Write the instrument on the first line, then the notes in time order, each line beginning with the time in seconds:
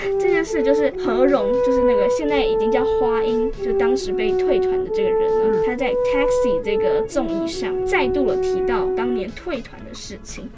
horn
0.00 G4
0.46 A4
0.92 F#4
1.36 B4
2.20 A4
3.57 G4
3.99 F#4
4.86 A4
5.77 B4
6.63 A4
7.12 E4
7.52 F#4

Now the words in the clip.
这件事就是何荣，就是那个现在已经叫花音，就当时被退团的这个人呢，嗯、他在 Taxi 这个综艺上再度了提到当年退团的事情。